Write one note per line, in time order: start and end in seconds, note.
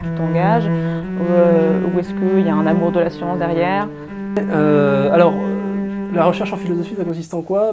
0.01 1.02 E3
1.02 2.04 F#3
2.05 3.06 G3
3.07 4.07 D3
4.07 7.10 G3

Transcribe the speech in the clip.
tu t'engages? Ou est-ce qu'il y a un amour de la science derrière? Alors, la recherche en philosophie, ça consiste en quoi?